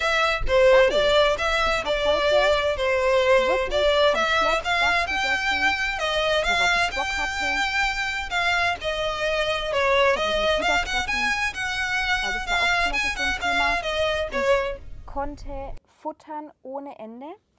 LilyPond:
\new Staff \with { instrumentName = "violin" } { \time 4/4 \tempo 4 = 130 e''4 c''4 d''4 e''4 | d''2 c''2 | d''4 e''4 f''4 g''4~ | g''4 dis''4 f''4 g''4~ |
g''2 f''4 dis''4~ | dis''4 cis''4 dis''4 f''8 fis''8 | gis''4 fis''2 f''4 | gis''8 fis''8 f''4 dis''4 cis''4 | }